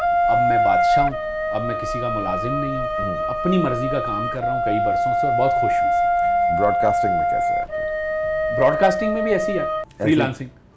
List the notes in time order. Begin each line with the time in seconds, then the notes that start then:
0.00 F5
1.10 D#5
4.39 F5
7.68 D#5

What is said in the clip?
اب میں بادشاہ ہوں اب میں کسی کا ملازم نہیں ہوں۔ اپنی مرضی کا کام کر رہا ہوں کئی برسوں سے اور بہت خوش ہوں اس میں۔ براڈ کاسٹنگ میں کیسے ہے پھر؟ براڈ کاسٹنگ میں بھی ایسی ہے فری لانسنگ